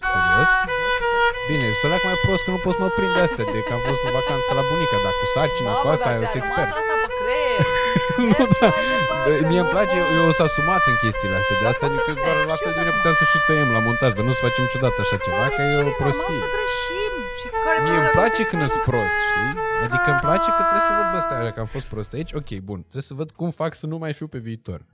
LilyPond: \new Staff \with { instrumentName = "oboe" } { \time 4/4 \tempo 4 = 89 fis'4 b'8 ais'8 b'2 | ais'4 b'2.~ | b'4. g'8 a'8 b'4.~ | b'8 c''4. ais'8 c''4 d''8~ |
d''8 c''4 ais'8 c''8 d''4.~ | d''4 c''4 b'8 c''8 f''8 b'8~ | b'2 a'4. gis'16 a'16 | gis'4 a'8 f'8 e'2 | }